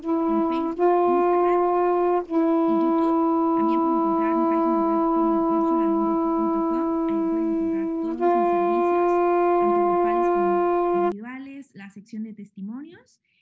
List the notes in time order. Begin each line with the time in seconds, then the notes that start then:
0.00 E4
0.74 F4
2.25 E4
8.15 F4